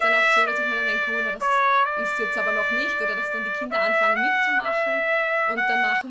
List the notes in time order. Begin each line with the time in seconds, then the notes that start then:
0.00 E5
0.46 D5
1.40 C#5
1.85 D5
3.70 E5
4.15 F#5
4.64 E5
5.56 F#5